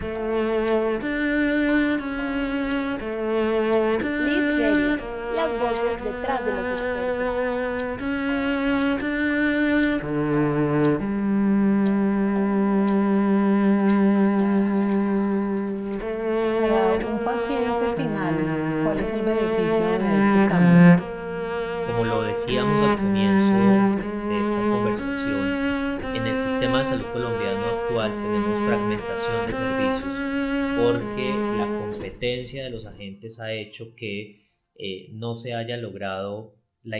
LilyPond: \new Staff \with { instrumentName = "cello" } { \time 4/4 \tempo 4 = 60 a4 d'4 cis'4 a4 | d'4 ais4 b2 | cis'4 d'4 d4 g4~ | g1 |
a4 ais4 dis4 a4 | g8 f8 ais4. gis8 g4 | gis4 cis'4 c'4 ais4 | gis4 ais8 c'8 cis'4 gis4 | }